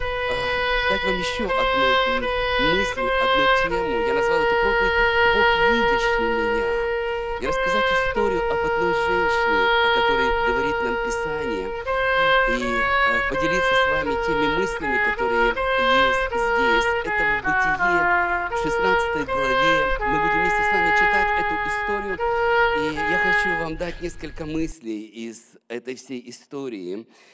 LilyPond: \new Staff \with { instrumentName = "oboe" } { \time 4/4 \tempo 4 = 81 b'2 c''4 b'4 | c''4 ais'2.~ | ais'2 c''4 ais'4~ | ais'1 |
c''4 cis''4 c''4 ais'4 | gis'8 ais'8 c''4 ais'4 gis'8 fis'8 | f'4 ais'4 c''4 gis'4~ | gis'2 ais'4 gis'4 | }